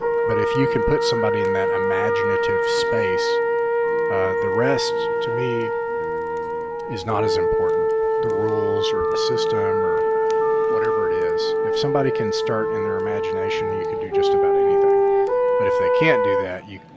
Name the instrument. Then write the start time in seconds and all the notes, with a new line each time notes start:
horn
0.00 A#4
7.07 A4
14.11 G4
15.27 B4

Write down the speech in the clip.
But if you can put somebody in that imaginative space, uh, the rest to me is not as important. The rules or the system or whatever it is. If somebody can start in their imagination, you can do just about anything. But if they can't do that, you,